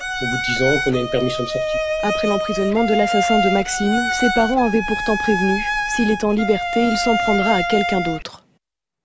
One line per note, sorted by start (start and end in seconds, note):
0.00 0.91 F#5
0.93 2.74 D#5
2.75 3.64 F5
3.64 4.55 F#5
4.57 6.36 G#5
6.36 8.18 F5